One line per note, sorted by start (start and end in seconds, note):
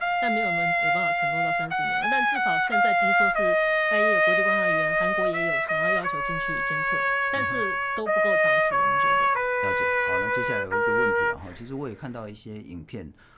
0.00 1.67 F5
1.70 2.02 F#5
2.02 2.35 G#5
2.35 2.69 F#5
2.71 3.35 F5
3.35 5.33 D#5
5.33 5.66 E5
5.68 6.01 D#5
6.03 8.03 C#5
8.06 8.71 D#5
8.71 9.35 C#5
9.35 10.68 B4
10.71 11.38 A#4